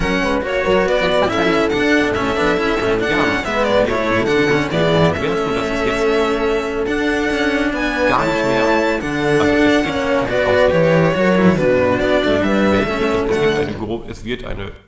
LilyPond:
<<
  \new Staff \with { instrumentName = "violin" } { \time 4/4 \tempo 4 = 140 fis''4 cis''4 d''4 e''4 | fis''4 e''2 fis''4 | e''8 d''8 cis''4 fis''4 d''4 | e''1 |
fis''2 gis''4 a''4~ | a''4 fis''2. | d''4 cis''2 b'4 | d''4 e''2 fis''4 | }
  \new Staff \with { instrumentName = "horn" } { \time 4/4 ais'8 b'8 cis''8 ais'8 b'4 a'4~ | a'1 | b'4 a'2 gis'4 | a'1~ |
a'2 b'4 cis''4~ | cis''4 a'2 cis''4 | b'2 ais'4 fis'4~ | fis'4 b'4 a'2 | }
  \new Staff \with { instrumentName = "cello" } { \time 4/4 cis'4 fis'2 e'4 | d'4 cis'8 d'8 e'8 cis'8 d'8 cis'8 | b4 e'4 d'8 cis'8 b4 | cis'1 |
d'2. e'4~ | e'4 d'2 cis'4 | fis'4 g'4 fis'8 e'8 d'4~ | d'2 cis'4 a4 | }
  \new Staff \with { instrumentName = "cello" } { \time 4/4 fis8 gis8 ais8 fis8 b4 cis'4 | d'4 a8 b8 cis'8 a8 d'4 | gis4 a4 d4 e4 | a1 |
d'4 cis'4 b4 a4~ | a4 d4 d'4 ais4 | b4 e4 fis4 b,4 | b8 a8 g4 a4 d4 | }
>>